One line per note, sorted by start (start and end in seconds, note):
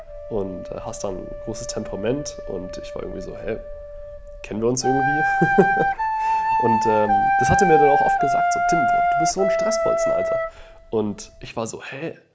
0.00 4.81 D5
4.81 5.94 G5
5.97 7.07 A5
7.07 8.18 G5
8.18 9.31 F5
9.37 10.50 E5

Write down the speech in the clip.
und äh, hast dann ein großes Temperament und ich war irgendwie so, hä, kennen wir uns irgendwie? und ähm, das hat er mir dann auch oft gesagt, so, Tim, du bist so ein Stressbolzen, Alter. Und ich war so, hä,